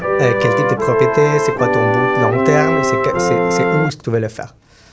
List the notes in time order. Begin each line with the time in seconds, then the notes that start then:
0.00 G3 G4 B4 D5
0.39 F4
0.76 A3 E4 A4 C5
1.54 B3 D4 G4 D5
2.31 C4 E5
3.12 F3 A4 F5